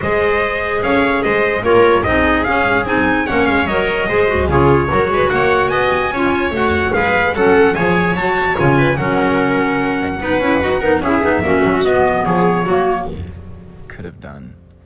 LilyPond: <<
  \new Staff \with { instrumentName = "trumpet" } { \time 4/4 \tempo 4 = 147 dis''2 f''4 dis''4 | cis''4 dis''4 f''4 gis''4 | fis''8 f''8 dis''2 cis''4~ | cis''4 fis''4 gis''2 |
fis''4 f''4 fis''4 gis''4 | a''4 gis''4 fis''2~ | fis''2. e''4~ | e''4 dis''4 cis''2 | }
  \new Staff \with { instrumentName = "viola" } { \time 4/4 c''2 cis''4 c''4 | ais'4 gis'2. | cis''2 c''4 gis'4 | ais'8 b'8 cis''4 dis''4 cis''4~ |
cis''4 b'4 a'4 cis''4~ | cis''4. b'8 ais'2~ | ais'4 b'4. ais'8 gis'4 | fis'2 gis'4 fis'4 | }
  \new Staff \with { instrumentName = "clarinet" } { \time 4/4 gis'1 | f'4 dis'4 cis'4 dis'4 | cis'4 ais'4 gis'8 fis'8 f'4 | fis'2. f'4 |
fis'4 gis'4 cis'4 gis'4 | fis'4 f'4 cis'2~ | cis'4 dis'8 e'8 fis'8 dis'8 e'8 dis'8 | cis'4 b2 ais4 | }
  \new Staff \with { instrumentName = "double bass" } { \time 4/4 gis2 cis'4 gis4 | ais4 c'4 cis'4 c'4 | ais8 gis8 fis4 gis4 cis4 | fis8 gis8 ais4 b4 cis'4 |
a4 gis4 fis4 f4 | fis4 cis4 fis2~ | fis4 b8 cis'8 dis'8 b8 cis'8 b8 | ais8 fis8 b4 f4 fis4 | }
>>